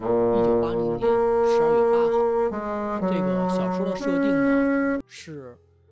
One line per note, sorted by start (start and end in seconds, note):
0.00 0.98 A#2
1.00 2.50 A#3
2.50 3.00 G#3
3.00 3.99 F#3
3.99 4.99 C#4